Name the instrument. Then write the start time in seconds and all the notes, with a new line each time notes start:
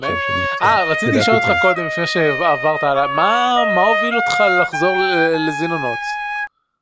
trumpet
0.02 C#5
0.59 D#5
1.19 F5
1.75 D#5
2.94 C#5
3.55 D#5
4.10 F5
4.71 G5
5.32 G#5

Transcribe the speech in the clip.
שהם יוצאים. אה רציתי לשאול אותך כן. קודם לפני שעברת עליי מה מה הוביל אותך לחזור לזינונוטס.